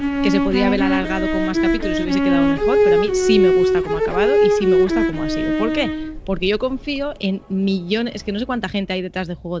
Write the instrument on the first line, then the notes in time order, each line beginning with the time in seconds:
viola
0.00 C#4
0.51 B3
0.76 C#4
1.03 D#4
1.54 E4
1.81 D#4
2.07 C#4
2.57 G#4
3.07 F#4
3.85 G#4
3.97 A4
4.11 G#4
4.61 F#4
4.88 E4
5.13 D#4